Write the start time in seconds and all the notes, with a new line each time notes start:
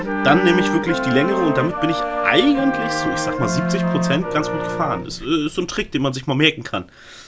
0.00 G3 D4 G4 A#4
0.85 A3 C4 F4 C5
1.30 D#4
1.68 A#3 D4 D5
2.53 D#3 G4 C5
3.36 F3 A3 F4
3.81 D#4
4.20 A#2 F3 D4 A#4